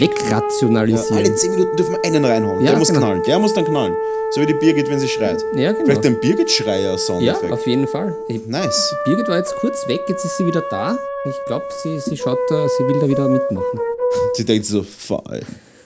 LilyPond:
\new Staff \with { instrumentName = "horn" } { \time 4/4 \tempo 4 = 133 gis'2 a'2~ | a'1~ | a'1~ | a'1~ |
a'2. d''4~ | d''4 cis''2.~ | cis''2. b'4~ | b'4 cis''4 b'8 ais'8 b'4 | }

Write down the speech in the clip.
Ja, Wegrationalisieren. alle zehn Minuten dürfen wir einen reinhauen. Ja, der muss genau. knallen. Der muss dann knallen. So wie die Birgit, wenn sie schreit. Ja, genau. Vielleicht ein Birgit-Schreier ja, auf jeden Fall. Ich, nice. Birgit war jetzt kurz weg, jetzt ist sie wieder da. Ich glaube, sie, sie schaut da, sie will da wieder mitmachen. Sie denkt so, five.